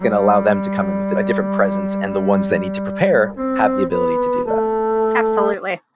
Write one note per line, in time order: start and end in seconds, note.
0.00 3.33 G3
3.35 3.89 C4
3.89 4.44 B3
4.44 5.54 A3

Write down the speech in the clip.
going to allow them to come in with a different presence and the ones that need to prepare have the ability to do that. Absolutely.